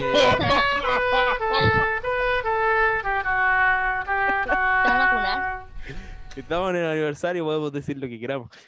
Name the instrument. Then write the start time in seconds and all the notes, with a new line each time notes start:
oboe
0.00 B4
0.41 C#5
0.83 B4
1.39 A4
2.03 B4
2.43 A4
3.03 G4
3.23 F#4
4.06 G4
4.46 F#4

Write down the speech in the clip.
eh, ¿Te van a junar? estamos en el aniversario, podemos decir lo que queramos.